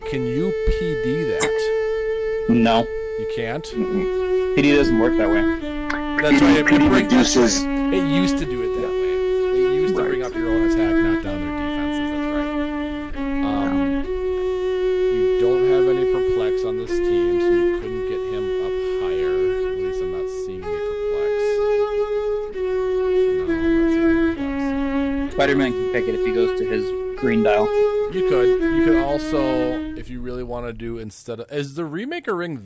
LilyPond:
\new Staff \with { instrumentName = "viola" } { \time 4/4 \tempo 4 = 64 a'1 | fis'4 e'4 d'2 | cis'4 fis'2 e'4 | d'2 cis'4 fis'4~ |
fis'2 f'4 fis'4~ | fis'2 gis'2 | fis'4 e'4 cis'4 fis'4~ | fis'4 gis'4 fis'8 e'8 dis'4 | }